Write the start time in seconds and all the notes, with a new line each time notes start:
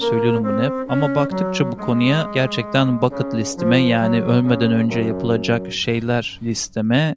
0.00 A#3
0.42 C4
0.87 C#4
1.30 F#3
1.77 G#3
3.09 C#3
3.57 F3
4.00 F#3
4.42 C#3
4.88 F#2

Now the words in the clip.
söylüyorum bunu hep. Ama baktıkça bu konuya gerçekten bucket listime yani ölmeden önce yapılacak şeyler listeme